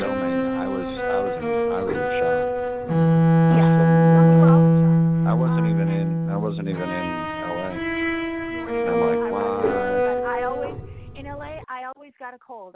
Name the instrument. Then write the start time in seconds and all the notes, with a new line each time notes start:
double bass
0.00 C4
0.96 B3
1.40 A#3
1.93 B3
2.89 E3
6.77 D#4
7.70 E4
8.67 A#3
9.67 B3